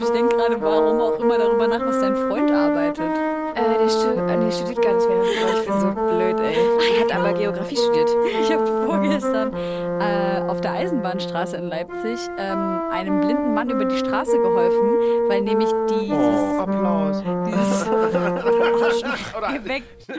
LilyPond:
\new Staff \with { instrumentName = "bassoon" } { \time 4/4 \tempo 4 = 101 ais4 dis4 ais4 c'4 | d'4 dis'4 a4 f4 | ais4 a8 g8 a4 ais4 | f4 ais4 a4 g8 c'8 |
f1 | f'4 e'4 d'4 c'4 | ais2 a4 d'4 | g4 f8 g8 a8 f8 ais4 | }